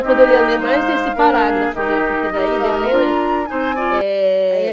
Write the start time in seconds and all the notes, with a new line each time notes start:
0.00 C4 D#4 G4 D#5
0.27 A#3
0.58 G#3 C5 F5
1.15 A#3 D4 A#4
1.46 G#4
1.73 D#3 D#4 G4 D#5
2.32 D#4 G4 A#4
2.90 D4 F4 A#5
3.46 C4 D#4 C5 G#5
3.75 F4 D5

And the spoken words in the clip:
poderia ler mais esse parágrafo, Rê, porque daí Só, né? depois né? é,